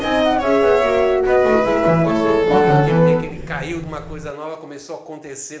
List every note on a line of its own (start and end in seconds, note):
0.00 0.42 C4
0.00 0.42 D#4
0.00 0.38 D#5
0.00 0.23 G#5
0.23 0.42 F#5
0.38 0.61 C#4
0.38 0.82 G#4
0.38 1.20 C#5
0.38 1.24 E5
0.61 0.82 B3
0.82 1.23 A#3
0.82 1.63 F#4
1.25 1.43 B3
1.25 2.07 B4
1.25 1.65 D#5
1.43 1.64 A3
1.63 1.85 G#3
1.63 2.45 E4
1.63 2.05 E5
1.86 2.05 E3
2.05 2.25 A3
2.05 3.30 A4
2.05 2.46 C#5
2.25 2.45 G#3
2.47 2.67 F#3
2.47 2.66 D4
2.47 2.89 F#5
2.66 2.87 D3
2.66 2.87 C#4
2.87 3.28 E3
2.87 3.31 B3
2.87 3.30 B4